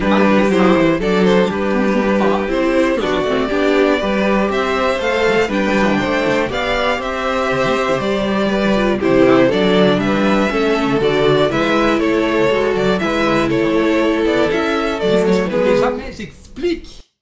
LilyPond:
<<
  \new Staff \with { instrumentName = "violin" } { \time 4/4 \tempo 4 = 120 b'4 c''4 d''8 c''8 b'4~ | b'4 c''4 d''2~ | d''4 e''4 f''4 g''4~ | g''4 f''4 e''2 |
d''2 c''4 d''4 | e''2 d''4 e''4 | cis''4. d''8 e''4 cis''4~ | cis''8 d''8 e''4 d''8 cis''8 b'4 | }
  \new Staff \with { instrumentName = "violin" } { \time 4/4 g'2 a'4 g'4~ | g'2 fis'4 g'4 | b'4 c''2 b'4 | c''4 d''4 c''2~ |
c''4 b'4 g'4 a'4 | b'4 a'2 b'4 | a'2 b'4 a'4~ | a'2. gis'4 | }
  \new Staff \with { instrumentName = "viola" } { \time 4/4 d'4 e'4 d'2~ | d'4 e'4 d'8 c'8 d'4 | g'2 a'4 d'4~ | d'4 g'2.~ |
g'4. f'8 e'4 d'4~ | d'4 cis'4 fis'4 e'4~ | e'4 fis'4 e'2~ | e'2 a4 b4 | }
  \new Staff \with { instrumentName = "cello" } { \time 4/4 g4 fis8 e8 fis4 g4~ | g4 c'4 b8 a8 b4 | g4 c'4 a4 g4 | a4 b4 c'2 |
g2 c4 fis4 | g4 a4 d4 gis4 | a4 gis8 fis8 gis4 a4~ | a8 b8 cis'4 fis4 gis4 | }
>>